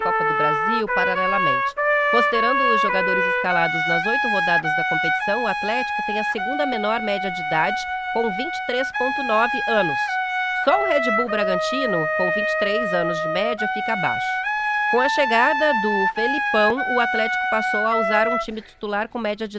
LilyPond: \new Staff \with { instrumentName = "trumpet" } { \time 4/4 \tempo 4 = 104 a'4. b'8 cis''4 d''4 | cis''4 b'4 fis''4 gis''4 | fis''4 gis''2 fis''4~ | fis''2.~ fis''8 gis''8~ |
gis''4. fis''4 e''4 dis''8~ | dis''2.~ dis''8 fis''8~ | fis''4 gis''4 a''2 | gis''4 fis''2 e''4 | }